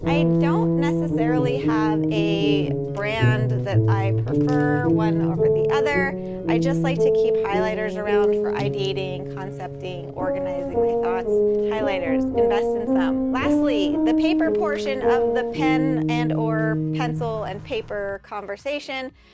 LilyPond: \new Staff \with { instrumentName = "tuba" } { \time 4/4 \tempo 4 = 112 e2 dis8 cis8 dis4 | e8 d8 cis4 b,4 a,4 | d4 e4 a4 fis4 | e4 a4 fis4 gis4 |
cis2. cis'4 | ais4 gis4 cis'8 c'8 ais4 | c'4 d'4 dis'4 gis4 | ais4 dis2. | }